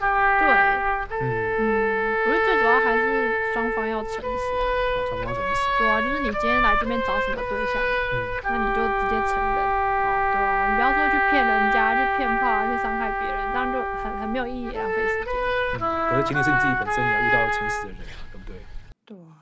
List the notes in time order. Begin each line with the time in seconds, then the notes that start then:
0.00 G4
1.10 A4
4.22 B4
5.26 C#5
6.33 D5
6.85 C5
7.36 B4
8.43 G4
14.74 A4
15.25 B4
15.79 E4
16.33 F#4
16.85 G#4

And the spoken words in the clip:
对。嗯嗯，我觉得最主要还是双方要诚实啊。好，双方诚实。对啊，就是你今天来这边找什么对象，嗯，那你就直接承认。哦，对啊，你不要说去骗人家、去骗炮啊、去伤害别人，这样就很很没有意义，也浪费时间。嗯，可是前提是你自己本身也要遇到诚实的人啊，对不对？对啊。